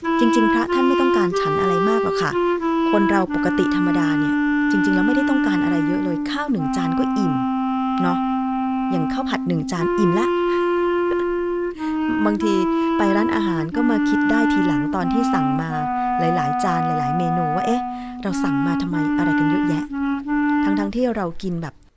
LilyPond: \new Staff \with { instrumentName = "clarinet" } { \time 4/4 \tempo 4 = 92 e'4 f'4 g'4. f'8 | e'4 d'2.~ | d'2 c'2~ | c'2. f'4~ |
f'2 dis'4 e'4~ | e'4 d'2 c'4 | b1 | cis'4 d'4. cis'8 d'4 | }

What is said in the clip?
จริง ๆ พระท่านไม่ต้องการฉันอะไรมากหรอกค่ะคนเราปกติธรรมดาเนี่ยจริง ๆ แล้วไม่ได้ต้องการอะไรเยอะเลย ข้าวหนึ่งจานก็อิ่มเนาะอย่างข้าวผัดหนึ่งจานอิ่มละบางทีไปร้านอาหารก็มาคิดได้ทีหลังตอนที่สั่งมาหลาย ๆ จานหลาย ๆ เมนูว่าเอ๊ะเราสั่งมาทำไมอะไรกันเยอะแยะทั้งๆทที่เรากินแบบ